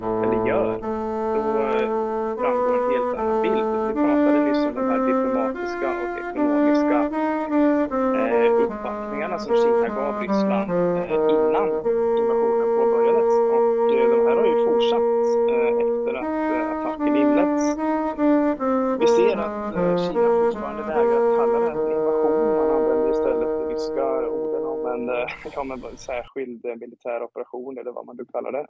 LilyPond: \new Staff \with { instrumentName = "bassoon" } { \time 4/4 \tempo 4 = 76 a,4 a2 b4 | a4 d'4 c'4 f'4 | d'4 dis'8 d'8 c'8 ais8 gis4 | ais8 gis8 g8 f8 dis4 ais4~ |
ais1~ | ais8 dis'4 d'4 dis'8 d'8 c'8 | ais8 gis8 f8 ais8 gis8 ais4 dis8~ | dis1 | }